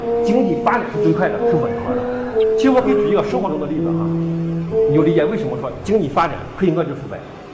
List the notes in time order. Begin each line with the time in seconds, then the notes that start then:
0.00 A#3
0.91 G#3
1.38 A#3
1.87 B3
2.32 A3
2.82 G#3
3.28 F#3
3.75 E3
4.70 A3